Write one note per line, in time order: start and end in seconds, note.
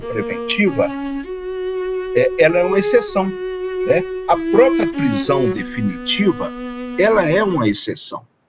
0.01 0.63 A#3
0.66 1.24 C#4
1.24 2.47 F#4
2.47 3.08 G#4
3.08 4.32 F#4
4.32 4.93 E4
4.93 5.24 C#4
5.25 5.55 F#3
5.55 7.72 B3